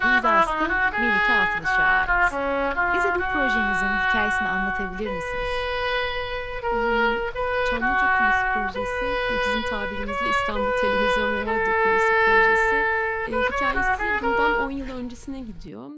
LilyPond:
\new Staff \with { instrumentName = "oboe" } { \time 4/4 \tempo 4 = 131 fis'8 e'8 dis'8 fis'8 gis'4. fis'8~ | fis'8 f'8 cis'4 f'4 fis'4~ | fis'2. b'4~ | b'2~ b'8 ais'4. |
b'4 fis'2 b'4~ | b'2 cis''4 b'4~ | b'4 a'2.~ | a'4 b'8 cis''8 fis'8 gis'8 ais'4 | }